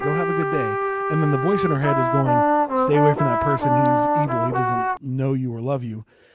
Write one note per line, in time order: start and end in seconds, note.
0.00 1.79 G4
1.83 2.25 E4
2.25 2.68 D4
2.68 2.91 C4
2.93 3.16 D4
3.17 3.60 E4
3.60 4.28 D4
4.28 4.50 E4
4.53 4.97 F#4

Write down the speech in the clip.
Go have a good day. And then the voice in her head is going, stay away from that person. He's evil. He doesn't know you or love you.